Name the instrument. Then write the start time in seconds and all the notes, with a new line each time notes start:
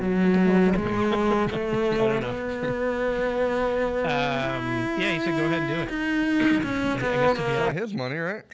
cello
0.00 F#3
0.75 G#3
1.49 A3
2.22 B3
4.41 E4
5.89 D#4
6.63 C#4
7.00 B3
7.36 A#3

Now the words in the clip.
What the hell does that mean? I don't know. um, yeah, he said go ahead and do it. I guess if he it's had, not a- his money, right?